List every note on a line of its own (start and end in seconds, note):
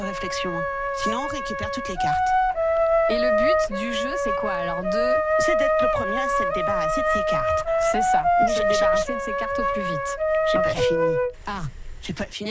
0.00 1.95 C#5
1.95 2.52 F#5
2.54 3.09 E5
3.09 3.66 D#5
3.70 4.82 C#5
4.82 5.94 D#5
5.94 6.50 C#5
6.50 7.63 D#5
7.64 7.93 E5
7.93 8.21 F#5
8.22 8.47 F5
8.47 9.04 D#5
9.06 10.17 C#5
10.17 10.74 D#5
10.76 11.33 B4